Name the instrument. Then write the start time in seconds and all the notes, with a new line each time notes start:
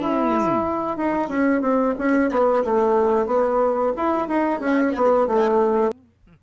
bassoon
0.00 E4
0.97 D#4
1.28 C#4
1.61 C4
1.98 C#4
2.30 B3
2.64 A3
3.26 B3
3.96 E4
4.27 D#4
4.59 C#4
4.95 B3
5.27 A3